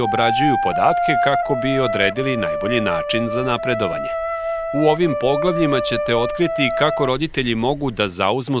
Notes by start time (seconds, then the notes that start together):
0.00 G5
0.71 F5
1.42 E5
2.15 D5
3.56 E5
5.00 D5
6.40 E5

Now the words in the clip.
obrađuju podatke kako bi odredili najbolji način za napredovanje. U ovim poglavljima ćete otkriti kako roditelji mogu da zauzmu